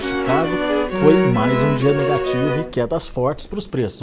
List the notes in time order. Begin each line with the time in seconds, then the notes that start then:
0.00 A#3 C#4 F#4 F#5
0.24 E5
0.43 B3 D4 D5
0.66 G#4
0.88 F#3 F#4 A#4 C#5
1.33 G#3 B3 B4 E5
1.80 A#3 F#4 C#5
2.23 B3 D#5
2.45 B4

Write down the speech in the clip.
Chicago. Foi mais um dia negativo e quedas fortes para os preços.